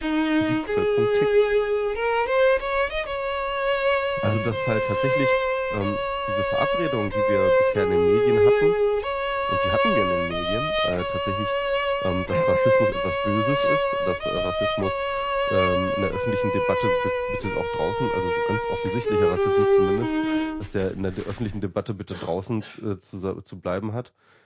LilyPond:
\new Staff \with { instrumentName = "violin" } { \time 4/4 \tempo 4 = 93 dis'4 gis'2 ais'8 c''8 | cis''8 dis''16 cis''2~ cis''16 c''4~ | c''4 cis''2 c''4 | gis'2 cis''2 |
dis''4 cis''2 c''4 | cis''2 dis''4 cis''4~ | cis''4 b'2 ais'4~ | ais'4. gis'8 g'4 dis'4 | }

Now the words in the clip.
wie die Bevölkerung tickt. Also dass halt tatsächlich ähm, diese Verabredung, die wir bisher in den Medien hatten, und die hatten wir in den Medien, äh, tatsächlich, ähm, dass Rassismus etwas Böses ist, dass Rassismus ähm, in der öffentlichen Debatte bitte auch draußen, also so ganz offensichtlicher Rassismus zumindest, dass der in der öffentlichen Debatte bitte draußen äh, zu, zu bleiben hat,